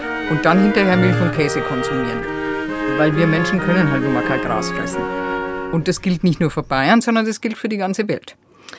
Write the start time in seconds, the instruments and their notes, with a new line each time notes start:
0.00 double bass A#3, cello D#4, trumpet A#4, oboe F#5
0.22 double bass G#3, trumpet B4
0.44 trumpet G#4, oboe F5
0.50 double bass A#3
0.69 trumpet B4
0.91 double bass A#2, cello D4, trumpet A#4
1.11 trumpet G#4
1.32 double bass D#3, cello A#3, trumpet G4, oboe D#5
2.24 cello D#4, oboe A#4
2.66 double bass G#3, trumpet G#4, oboe C5
3.11 double bass G3, cello F4, oboe C#5
3.35 double bass F3
3.57 double bass G3, cello D#4, trumpet A#4, oboe D#5
3.79 oboe C#5
4.00 double bass G#3, trumpet G#4, oboe C5
4.25 double bass F#3
4.45 double bass F3, cello C#4, oboe C#5
4.88 double bass F#3, trumpet F#4, oboe A#4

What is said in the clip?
und dann hinterher Milch und Käse konsumieren. Weil wir Menschen können halt nun mal kein Gras fressen. Und das gilt nicht nur für Bayern, sondern das gilt für die ganze Welt.